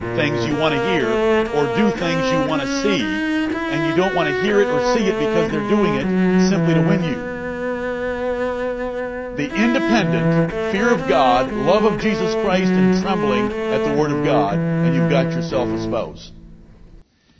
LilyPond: \new Staff \with { instrumentName = "cello" } { \time 4/4 \tempo 4 = 120 ais,4 ais4 a4 ais4 | c'4 cis'4 dis'4 e'4 | fis'4 b4 a4 gis4 | fis4 e4 b2~ |
b2. e'4 | e4 a8 b8 c'4 gis4 | a4 fis4 gis4 a4 | d4 e2 a,4 | }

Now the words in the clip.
things you want to hear or do things you want to see and you don't want to hear it or see it because they're doing it simply to win you. The independent, fear of God, love of Jesus Christ, and trembling at the Word of God, and you've got yourself a spouse.